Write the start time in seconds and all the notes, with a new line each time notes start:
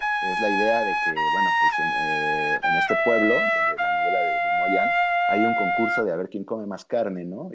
0.00 G#5
1.15 A#5
1.72 G#5
2.61 G5
2.88 E5
3.77 F5